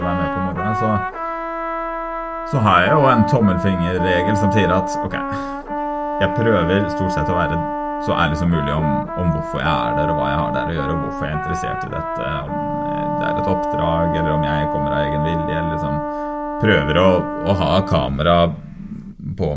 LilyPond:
\new Staff \with { instrumentName = "trombone" } { \time 4/4 \tempo 4 = 106 cis'4 fis'4 e'2~ | e'4 d'4 e'4 d'4~ | d'4 cis'4 d'2~ | d'2. e'8 d'8 |
e'4 d'2 cis'4 | fis'4 e'4 d'2~ | d'1~ | d'1 | }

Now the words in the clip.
å være med på moroa, så, så har jeg jo en tommelfingerregel som sier at ok, jeg prøver stort sett å være så ærlig som mulig om, om, hvorfor jeg er der, og hva jeg har der å gjøre, og hvorfor jeg er interessert i dette. Om det er et oppdrag, eller om jeg kommer av egen vilje. Eller liksom prøver å, å ha kamera på